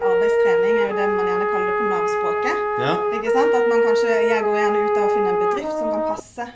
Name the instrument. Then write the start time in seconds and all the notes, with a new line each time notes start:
trombone
0.00 A#4
0.88 G#4
3.25 A#4
4.41 G#4
5.59 D#4